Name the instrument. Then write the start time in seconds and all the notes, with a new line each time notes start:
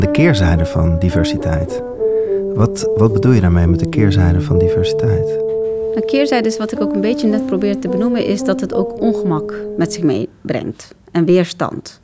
tuba
0.01 D4
0.55 C#4
1.11 D4
1.39 C#4
1.68 B3
1.98 A3
2.26 G3
2.80 A3
3.08 G3
3.34 F#3
3.65 E3
3.92 D3
4.49 A3
6.74 D4
7.28 C4
7.86 B3
8.38 C4
8.72 A#3
8.97 G#3